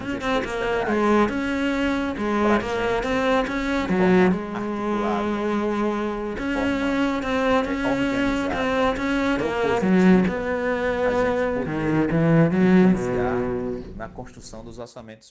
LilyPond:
\new Staff \with { instrumentName = "cello" } { \time 4/4 \tempo 4 = 139 cis'8 c'8 ais4 gis4 cis'4~ | cis'4 gis4 ais4 c'4 | cis'4 fis4 gis2~ | gis2~ gis8. cis'4~ cis'16~ |
cis'8. c'4 cis'2 c'16~ | c'8. cis'4 ais4 fis4 b16~ | b2. dis4 | e4 fis4 b,2 | }